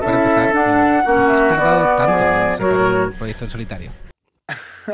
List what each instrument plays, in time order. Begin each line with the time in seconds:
0.00 bassoon C#4, clarinet E4, oboe A4, flute E5
0.51 clarinet D4, bassoon D4, flute F#5
1.04 bassoon A#3, clarinet C#4, oboe F#4
1.27 flute E5
1.57 clarinet B3, bassoon B3, flute D5
2.06 bassoon F3, oboe G#4
2.59 bassoon F#3, clarinet F#4, oboe A#4, flute C#5